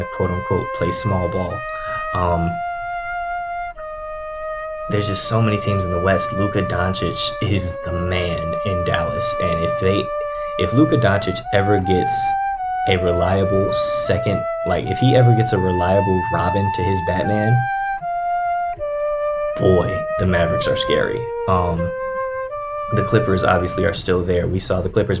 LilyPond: \new Staff \with { instrumentName = "flute" } { \time 4/4 \tempo 4 = 80 c''2 dis''4 f''4~ | f''4 dis''2 d''4~ | d''2 cis''4 d''4~ | d''2~ d''8. e''8 fis''8 g''16~ |
g''8. fis''8 e''8 d''4 e''4 fis''16~ | fis''8. a''2~ a''16 g''4 | f''4 d''4 dis''4 d''8 c''8 | ais'4 c''4 d''2 | }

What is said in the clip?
to quote unquote play small ball. Um, there's just so many teams in the West. Luka Doncic is the man in Dallas, and if they, if Luka Doncic ever gets a reliable second, like if he ever gets a reliable Robin to his Batman, boy, the Mavericks are scary. Um, the Clippers obviously are still there. We saw the Clippers